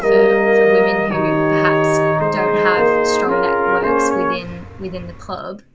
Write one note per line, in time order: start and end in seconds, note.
0.00 1.09 G3
0.00 1.10 A#3
0.00 1.09 A#4
0.00 1.10 D#5
1.09 2.18 D#3
1.09 3.27 D#4
1.09 2.18 G4
1.09 2.20 C#5
2.18 2.74 G#3
2.18 4.36 G#4
2.18 3.29 C5
2.77 3.26 A#3
3.26 3.81 C#4
3.26 3.82 F4
3.26 3.83 A#4
3.83 4.39 A#3
3.83 4.37 C#4
3.83 4.10 C5
4.10 4.38 C#5